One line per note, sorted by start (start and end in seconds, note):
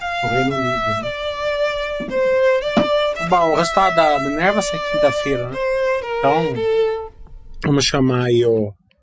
0.00 0.50 F5
0.50 1.02 E5
1.02 2.08 D5
2.10 2.61 C5
2.61 3.14 D5
3.15 3.28 E5
3.29 3.39 F5
3.39 4.45 E5
4.45 5.50 D5
5.53 6.01 C5
6.01 6.54 A#4
6.55 7.08 A4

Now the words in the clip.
o Reino Unido, né? Bom, o resultado da Minerva sai quinta-feira, né? Então, Vamos chamar aí o,